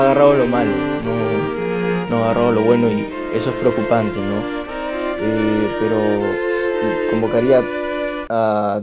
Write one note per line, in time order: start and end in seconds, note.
0.00 0.52 C3
0.00 1.02 C4
0.00 0.52 D#4
0.00 1.02 G4
0.52 1.04 D3
0.52 1.03 D4
1.02 1.56 D#3
1.02 2.06 A#3
1.02 1.55 G4
1.02 3.09 A#4
1.55 2.08 F3
1.55 2.07 G#4
2.08 3.09 G3
2.08 4.15 D#4
2.08 3.11 A#4
3.09 4.13 A3
3.09 4.66 F4
3.09 4.13 C5
4.13 4.65 A#3
4.13 4.68 D4
4.13 6.19 D5
4.65 5.17 C4
4.65 5.16 D#4
4.65 4.92 A#4
4.92 5.17 F4
5.16 5.71 D4
5.16 8.26 F4
5.16 6.19 A#4
5.72 6.20 D#4
6.19 6.71 F4
6.19 7.22 A4
6.19 7.23 C5
6.71 7.22 D#4
7.22 8.27 D4
7.22 8.26 B4
7.22 8.27 D5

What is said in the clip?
agarrado lo malo, no, no ha agarrado lo bueno y eso es preocupante, ¿no? Eh, pero convocaría a